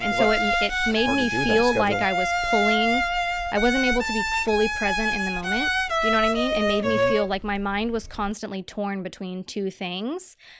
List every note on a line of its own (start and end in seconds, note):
0.00 0.69 F5
0.69 0.93 F#5
0.95 1.89 G#5
1.90 3.55 F5
3.55 3.99 F#5
3.99 4.47 A5
4.48 5.42 G#5
5.43 5.89 F#5
5.89 6.35 E5
6.35 6.82 D#5
6.82 7.29 C#5